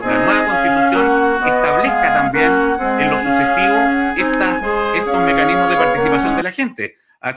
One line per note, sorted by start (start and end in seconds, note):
0.00 0.48 C4
0.00 0.45 D#4
0.00 0.91 G#4
0.00 0.49 D#5
0.45 1.36 C#4
0.45 0.93 C#4
0.45 0.95 F5
0.91 1.38 A#3
0.91 1.83 F#4
0.91 1.41 F#5
1.38 2.30 B3
1.38 1.85 B3
1.38 1.87 D#5
1.84 2.30 G#3
1.84 2.30 G#4
1.84 2.33 F5
2.30 2.77 A#3
2.30 2.76 C#4
2.30 2.77 F#4
2.30 3.24 F#5
2.77 3.21 G#3
2.77 3.23 C4
2.77 4.62 G#4
3.21 4.13 C#4
3.21 4.14 C#4
3.21 3.91 F5
3.91 4.14 F#5
4.14 4.60 C4
4.14 4.60 D#4
4.14 5.06 G#5
4.60 5.05 G#3
4.60 5.98 G#4
4.60 5.05 C5
5.05 5.74 C#4
5.05 6.42 C#5
5.05 5.96 F5
5.76 5.95 B3
5.95 6.18 A#3
5.95 6.42 C#4
5.95 6.42 F#5
6.22 6.42 G#3